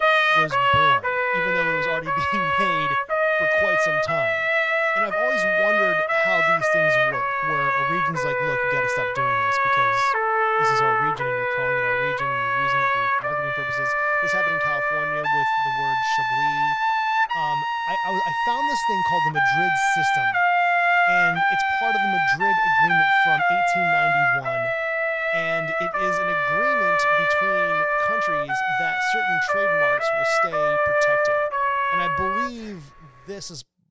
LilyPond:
\new Staff \with { instrumentName = "trumpet" } { \time 4/4 \tempo 4 = 59 dis''8 cis''8 b'4 cis''4 dis''4 | e''4 dis''4 e''8 dis''8 cis''4 | b'4 cis''4 a'4 b'4 | cis''4 d''2 a''4~ |
a''4 ais''2 g''4 | f''4 g''4 a''8 g''8 f''4 | e''4. d''2~ d''8 | fis''4 d''8 e''8 d''4 cis''4 | }